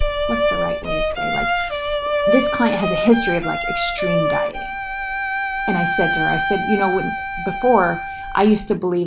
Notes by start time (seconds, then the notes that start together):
0.00 D5
0.84 D#5
1.15 F5
1.70 D5
2.80 D#5
3.11 G5
3.42 F5
3.98 D5
4.53 G5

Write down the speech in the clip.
what's the right way to say like this client has a history of like extreme dieting. And I said to her, I said, you know, when before I used to believe